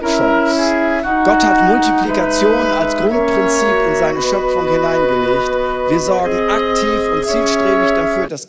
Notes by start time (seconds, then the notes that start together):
0.00 C#4 E4 A#4 E5
0.57 G#4
1.02 D#4 F#4 F#5
2.06 G#3 B4 E5
3.10 A#3 C#4 C#5
3.66 F#4
4.14 B3 B4 D#5
6.21 C4 G#4 D#5
7.22 C#4 C#5 E5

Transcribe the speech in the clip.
Chance. Gott hat Multiplikation als Grundprinzip in seine Schöpfung hineingelegt. Wir sorgen aktiv und zielstrebig dafür, dass